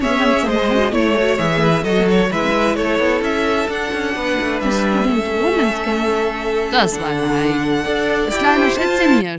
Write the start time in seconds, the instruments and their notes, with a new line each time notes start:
0.00 cello C#4, viola G#4, violin C#5 E5
0.45 cello G#3, violin C5 D#5
0.71 viola F#4
0.91 cello A3, viola E4, violin C#5
1.18 viola F#4
1.37 cello E3, viola G#4, violin E5
1.61 violin B4
1.82 cello F#3, viola F#4, violin A4 D#5
2.10 violin C#5
2.30 cello G#3, viola E4, violin B4 E5
2.75 cello A3, violin A4 C#5
2.99 cello B3
3.21 cello C#4, violin E5
3.68 cello D4, viola D4, violin F#5
3.92 cello C#4
4.15 cello B3, violin B4
4.40 cello A3
4.60 cello G3, violin E5
5.05 cello A3, viola C#4, violin A4
6.91 cello D3, viola D4, violin F#5
7.83 cello D4, viola A4, violin D5
8.29 cello E4, viola G4, violin G5
8.53 violin C5
8.74 cello F4, viola F4, violin A5
9.00 viola E4